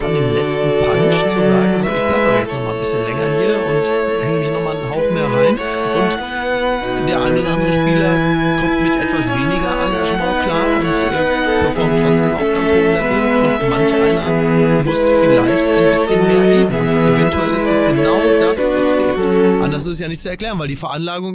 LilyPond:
<<
  \new Staff \with { instrumentName = "violin" } { \time 4/4 \tempo 4 = 97 d''2. e''4 | cis''1 | b'4 fis''2. | gis''1 |
fis''4 e''8 fis''4. e''4~ | e''1 | b'4 cis''4 dis''4 e''4~ | e''8 d''8 cis''4 b'4 a'4 | }
  \new Staff \with { instrumentName = "violin" } { \time 4/4 a'2. b'4 | a'1 | b'4 cis''4 b'2~ | b'2. cis''4~ |
cis''8 b'4 cis''8 b'8 a'8 gis'4 | a'4 b'4 a'4 gis'4 | b'4 a'2 gis'4 | b'4 a'4 fis'2 | }
  \new Staff \with { instrumentName = "viola" } { \time 4/4 fis'2. e'4~ | e'1~ | e'2. dis'4 | e'1~ |
e'8 dis'8 e'4 dis'4 b4 | cis'4 b4 cis'4 b4 | e'2 fis'4 b4 | e'2 d'4 cis'4 | }
  \new Staff \with { instrumentName = "cello" } { \time 4/4 d4. e8 fis4 gis4 | a1 | gis4 a4 b4 b,4 | e2 e'8 dis'8 cis'8 b8 |
a8 b8 gis8 a8 b4 e4 | a4 gis4 a4 e4 | gis4 a4 fis4 e4 | gis4 a4 b4 fis4 | }
>>